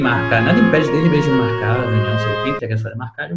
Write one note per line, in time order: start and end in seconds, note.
0.00 0.41 C#4
0.00 1.27 F4
0.00 0.85 G#4
0.00 1.75 C#5
0.44 0.87 C4
0.85 1.74 A#3
0.85 1.72 A#4
1.27 2.14 F#4
1.73 2.59 G#3
1.73 2.59 C5
1.73 2.59 D#5
2.20 2.59 G#4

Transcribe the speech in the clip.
marcar, nada impede dele mesmo marcar a reunião, se ele tem interesse em marcar, ele